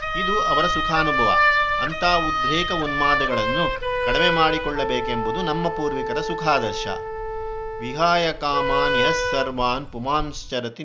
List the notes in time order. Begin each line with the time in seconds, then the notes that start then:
0.00 D#5
0.94 D5
1.90 D#5
2.85 D5
3.30 C5
3.81 B4
4.74 A4
8.52 B4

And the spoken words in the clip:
ಇದು ಅವರ ಸುಖಾನುಭವ. ಅಂಥ ಉದ್ರೇಕ ಉನ್ಮಾದಗಳನ್ನು ಕಡಿಮೆ ಮಾಡಿಕೊಳ್ಳಬೇಕೆಂಬುದು ನಮ್ಮ ಪೂರ್ವಿಕರ ಸುಖಾದರ್ಶ. ವಿಹಾಯ ಕಾಮಾನ್ ಸರ್ವಾನ್ ಪುಮಾಂಶ್ಚರತಿ